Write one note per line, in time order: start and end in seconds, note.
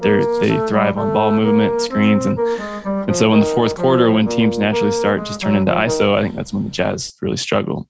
0.00 0.47 A#3
0.48 0.71 A3
0.71 0.94 G3
0.95 1.42 A3
1.42 1.89 A#3
1.89 2.35 C4
2.35 2.57 A#3
2.57 2.81 G#3
2.84 3.06 G3
3.06 3.29 F3
3.29 3.75 D#3
3.77 4.23 F3
4.23 4.69 A#2
4.70 5.15 A#3
5.15 5.38 G#3
5.41 5.65 F#3
5.65 5.84 F3
5.84 6.08 D#3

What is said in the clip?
They they thrive on ball movement, screens, and and so in the fourth quarter, when teams naturally start just turn into ISO, I think that's when the Jazz really struggle.